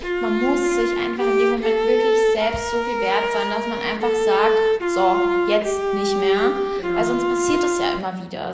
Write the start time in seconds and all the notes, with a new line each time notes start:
0.02 F4
1.17 G4
1.61 A4
2.38 A#4
4.00 A4
4.80 F4
5.63 G4
6.82 F4